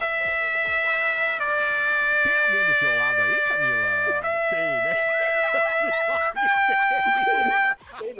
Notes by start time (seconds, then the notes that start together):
0.00 E5
1.39 D5
4.22 E5
6.35 G5